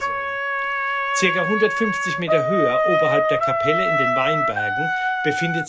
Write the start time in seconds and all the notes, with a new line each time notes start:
0.00 C#5
2.27 D#5
3.40 E5
4.54 F#5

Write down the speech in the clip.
soll. Circa 150 Meter höher oberhalb der Kapelle in den Weinbergen befindet